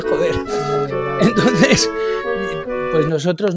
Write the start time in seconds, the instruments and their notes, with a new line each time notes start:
0.00 tuba A3, clarinet D#4 F#4, oboe B4
0.24 clarinet C#4
0.44 tuba G#3, clarinet B3 G#4, oboe E5
0.87 tuba F#3, clarinet F#4 A4, oboe D5
1.33 tuba G#3, clarinet E4 B4
1.78 tuba A3, clarinet A4, oboe C#5
2.01 clarinet F#4
2.22 tuba A#3, clarinet G4 C#5
2.64 tuba B3, clarinet F#4 B4, oboe D5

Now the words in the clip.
joder. Entonces, pues nosotros